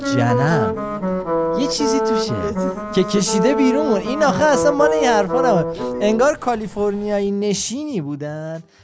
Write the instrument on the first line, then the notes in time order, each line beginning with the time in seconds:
bassoon
0.00 C#4
0.25 B3
0.48 A3
0.75 G#3
1.00 F#3
1.24 E3
1.77 A3
2.26 G#3
2.54 F#3
2.74 G#3
3.25 A3
4.04 G#3
4.26 F#3
4.49 E3
4.77 D#3
5.26 E3
5.75 B2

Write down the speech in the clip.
جنم. یه چیزی توشه. یه چیزی توشه. که کشیده بیرون. این آخه اصلا مال این حرفا نبود. انگار کالیفرنیایی نشینی بودن